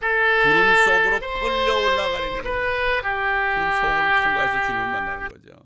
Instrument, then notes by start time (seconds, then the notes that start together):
oboe
0.01 A4
1.21 C5
2.44 B4
3.02 G4